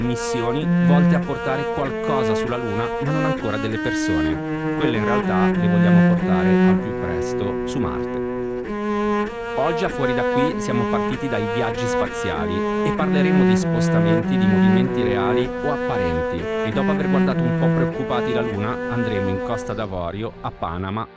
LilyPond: \new Staff \with { instrumentName = "cello" } { \time 4/4 \tempo 4 = 97 ais4 f4 ais4 a4 | ais4 c'8 cis'8 dis'4 dis4 | gis8 fis8 f4 fis4 b,4~ | b,2 gis4 ais4 |
b4 gis4 ais4 b8 ais8 | gis4 fis4 e4 fis4 | b,4 b4. a8 g8 fis8 | e4 a4 b2 | }